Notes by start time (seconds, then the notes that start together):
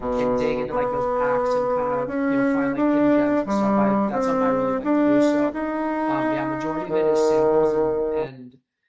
0.00 B2
0.70 B3
2.07 C#4
2.76 D4
3.46 G3
4.11 C4
4.83 D4
5.53 D#4
6.88 D#3